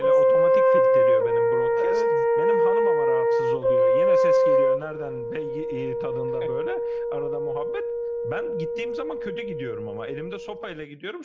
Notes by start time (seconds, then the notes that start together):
0.00 C5
1.20 A#4
3.62 C5
4.80 A#4